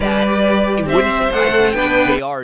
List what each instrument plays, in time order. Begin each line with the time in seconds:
0.00 cello G3, viola G4, violin B4 D5
0.85 cello C4, violin C5 E5
1.31 cello A3, viola A4, violin F#5
1.71 cello B3, viola D4, violin B4 G5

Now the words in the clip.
that it wouldn't surprise me if JR